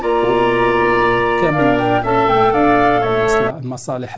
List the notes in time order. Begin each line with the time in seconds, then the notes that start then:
0.00 A#3 F4 D5 A#5
1.51 D4 A#4 F5
1.78 G5
2.03 C#4 A4 E5 A5
2.27 A3 G5
2.52 D4 D5 F5
3.01 A3 C#5 E5